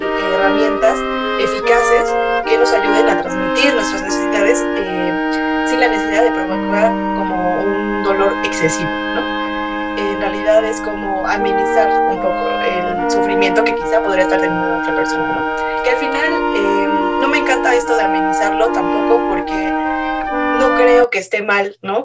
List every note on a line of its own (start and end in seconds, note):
0.00 0.40 D#4
0.00 1.20 G4
0.00 0.81 A#4
0.00 1.62 D#5
0.41 0.80 D4
0.80 1.61 C4
0.80 1.62 C5
1.20 2.41 G#4
1.61 2.42 A#3
1.61 2.03 D5
1.61 2.44 F5
2.06 2.42 C5
2.42 2.83 D#4
2.42 2.83 G4
2.42 3.23 A#4
2.42 3.25 G5
2.83 3.23 D4
2.83 3.23 F4
3.23 4.04 C4
3.23 4.04 D#4
3.23 4.05 C5
3.23 4.85 G#5
4.04 4.84 D4
4.04 4.85 F4
4.04 7.30 A#4
4.84 6.47 D#4
4.84 12.95 D#4
4.84 6.47 G5
6.48 7.26 G3
6.48 7.30 A#5
7.26 11.32 G#3
7.26 11.32 C5
7.26 11.35 G#5
11.32 12.17 A#3
11.32 12.14 G4
11.32 12.15 G5
12.14 12.98 G#3
12.14 12.95 C5
12.14 13.77 F5
12.95 13.79 A#3
12.95 13.76 D4
12.95 19.83 A#4
13.78 15.42 D#3
13.78 16.21 D#4
13.78 16.21 G5
15.42 16.22 D#4
16.21 17.84 D4
16.21 16.81 F4
16.21 17.42 A#5
16.81 16.98 D#4
16.98 17.80 F4
17.42 17.83 G#5
17.81 18.62 D#4
17.81 18.65 D#4
17.81 18.65 G5
18.62 19.45 D4
18.62 19.43 F4
18.62 19.44 G#5
19.44 20.27 D#4
19.44 20.28 D#4
19.44 20.65 G5
19.83 20.24 C5
20.25 21.04 B3
20.25 21.04 D4
20.25 21.04 D5
20.68 21.04 F5